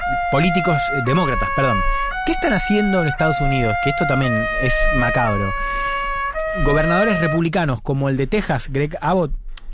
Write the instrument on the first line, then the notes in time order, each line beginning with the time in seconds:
trumpet
0.00 F5
1.05 C#5
2.11 F#5
3.18 F5
4.22 D#5
5.27 C#5
6.33 D#5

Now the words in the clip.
políticos eh, demócratas, perdón. ¿Qué están haciendo en Estados Unidos? Que esto también es macabro. Gobernadores republicanos como el de Texas, Greg Abbott,